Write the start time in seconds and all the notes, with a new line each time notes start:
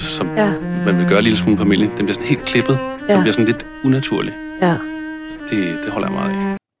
0.01 D#3
0.61 F3
1.20 F2
1.79 A#2
2.41 C4
2.99 D4
3.62 D#4
5.39 D4
6.00 G3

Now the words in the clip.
som Ja, man vil gøre en lille smule på. Den bliver sådan helt klippet, ja. Så bliver sådan lidt unaturlig. ja. Det, det holder jeg meget af.